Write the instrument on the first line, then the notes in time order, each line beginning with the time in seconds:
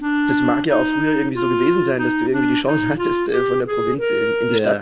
clarinet
0.00 D4
0.67 D#4
1.33 F4
1.95 D#4
2.30 D4
2.64 D#4
2.96 F4
3.30 G4
3.65 G#4
3.97 A#4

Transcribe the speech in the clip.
das mag ja auch früher irgendwie so gewesen sein, dass du irgendwie die Chance hattest, äh, von der Provinz in, in die yeah.